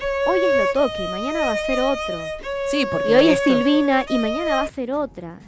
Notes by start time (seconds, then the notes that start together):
0.00 C#5
0.75 D#5
2.43 C#5
4.06 D#5